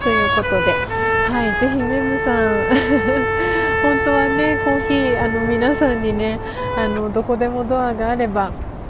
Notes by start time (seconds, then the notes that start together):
0.00 C#5
0.42 B4
0.89 A4
1.31 G#4
1.79 A4
6.55 B4